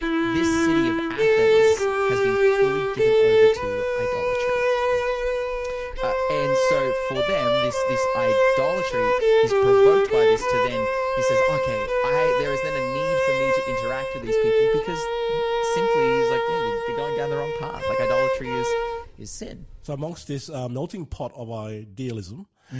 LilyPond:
\new Staff \with { instrumentName = "violin" } { \time 4/4 \tempo 4 = 101 e'2 a'4 g'4~ | g'4 a'4 b'2~ | b'2 c''2 | d''4 c''2 b'8 a'8 |
g'4 a'8 b'8 c''2 | b'4 c''2. | a'4 ais'2.~ | ais'2 c''4 ais'4 | }